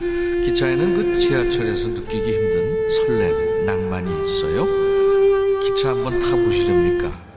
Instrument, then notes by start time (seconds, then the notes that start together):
viola
0.00 F4
2.07 A4
4.04 G4
6.08 F4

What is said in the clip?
기차에는 그 지하철에서 느끼기 힘든 설렘, 낭만이 있어요. 기차 한번 타보시렵니까?